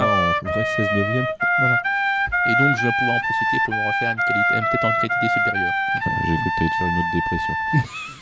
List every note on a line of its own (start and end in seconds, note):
0.00 0.44 D5
0.45 1.37 D#5
1.39 1.83 F5
1.83 2.30 G5
2.31 2.77 F5
2.77 3.22 G5
3.22 3.69 A5
3.70 4.16 G5
4.17 4.61 F5
4.61 5.07 E5
5.09 5.54 F5
5.54 6.00 G5
6.00 7.85 A5